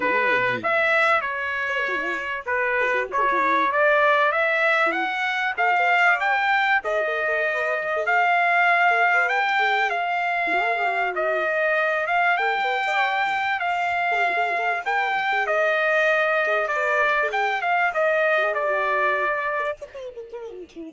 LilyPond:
\new Staff \with { instrumentName = "trumpet" } { \time 4/4 \tempo 4 = 97 b'4 e''4 cis''2 | b'4 cis''4 d''4 e''4 | fis''4 f''4 g''4 dis''4~ | dis''4 f''2 g''4 |
f''2 dis''4. f''8 | g''2 f''2 | g''4 dis''2 d''4 | g''8 f''8 dis''4 d''2 | }